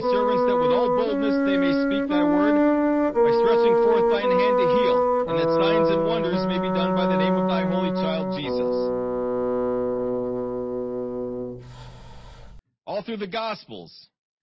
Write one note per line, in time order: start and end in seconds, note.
0.00 1.05 B3
1.05 2.08 C#4
2.08 3.13 D4
3.14 4.19 A#3
4.20 5.25 B3
5.25 6.30 E3
6.30 8.41 F#3
8.42 11.57 B2